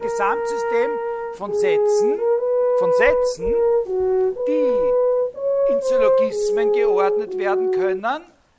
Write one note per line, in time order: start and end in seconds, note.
0.00 1.42 A#4
1.46 2.18 G#4
2.18 2.38 A#4
2.38 3.35 B4
3.38 3.85 A#4
3.85 4.34 F#4
4.36 5.32 B4
5.34 5.81 C#5
5.81 6.29 C5
6.29 7.26 G#4
7.27 7.99 F#4